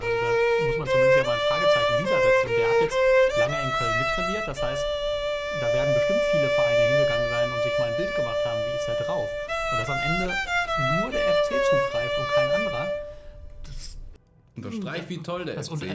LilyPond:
\new Staff \with { instrumentName = "violin" } { \time 4/4 \tempo 4 = 146 ais'2 c''4 d''4~ | d''4 c''4 ais'4 c''4 | d''8 e''2~ e''8 d''4~ | d''1~ |
d''1~ | d''2. e''4 | f''4 g''8 f''8 e''4 d''4 | cis''4 d''2. | }